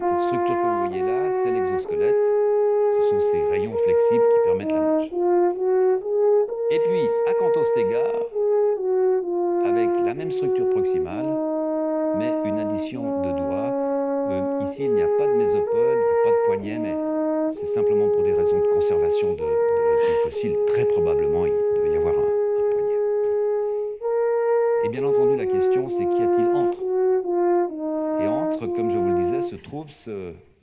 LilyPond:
\new Staff \with { instrumentName = "horn" } { \time 4/4 \tempo 4 = 65 f'4 fis'4 gis'2 | ais'4 dis'8 f'8 fis'8 gis'8 ais'4~ | ais'4 gis'8 fis'8 f'4 fis'4 | dis'2 cis'2 |
gis'4 ais'4 dis'4 gis'4~ | gis'4 ais'4 gis'2~ | gis'2 ais'4 gis'8 fis'8 | f'4 fis'8 f'8 dis'4 f'4 | }